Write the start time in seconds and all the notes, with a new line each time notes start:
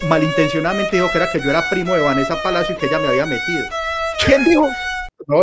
0.00 C#5
0.68 D#5
0.91 E5
1.38 F#5
1.85 E5
2.30 D#5
2.79 C#5
3.23 F#5
3.70 E5
4.13 D#5
4.36 G#5
4.63 F#5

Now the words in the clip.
malintencionadamente dijo que era que yo era primo de Vanessa Palacio y que ella me había metido. ¿Quién dijo? No,